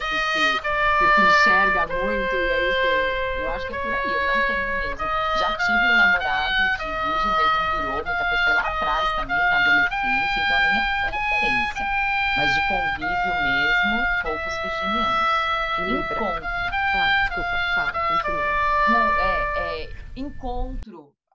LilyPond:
\new Staff \with { instrumentName = "oboe" } { \time 4/4 \tempo 4 = 97 dis''4 d''2 c''4~ | c''2 cis''2 | dis''4 f''4 fis''4 dis''4~ | dis''4 f''4 dis''4 f''4 |
g''2 gis''4 g''4~ | g''4 f''2 e''4~ | e''2~ e''8 f''8 g''4 | f''4 e''8 d''2~ d''8 | }